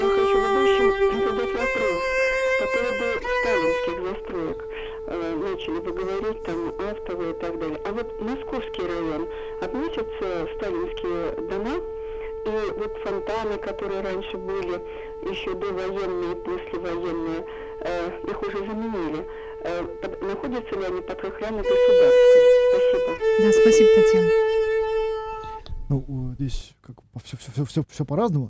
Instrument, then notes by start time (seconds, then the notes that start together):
violin
0.00 G4
1.58 C5
3.22 B4
3.99 A4
21.63 B4
23.18 A4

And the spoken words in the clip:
Я хочу ведущим задать вопрос по поводу сталинских застроек. Э, Начали вы говорить там автовые и так далее. А вот Московский район относится в сталинские дома? И вот фонтаны, которые раньше были, еще довоенные, послевоенные, э, их уже заменили. Э, под- находятся ли они под охраной государства? Спасибо. Да, спасибо, Татьяна. Ну, здесь как все, все, все, все, по-разному.